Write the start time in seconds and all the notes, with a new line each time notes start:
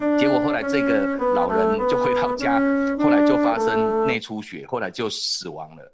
0.00 D4
0.60 C#4
1.18 B3
1.48 A3
1.77 B3
2.39 C#4
2.97 D4
3.55 A3